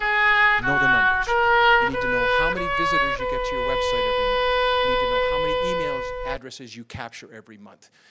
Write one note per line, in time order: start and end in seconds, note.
0.00 0.62 G#4
0.62 1.26 F#4
1.26 1.90 A#4
1.93 2.56 B4
2.56 3.18 C#5
3.18 6.37 B4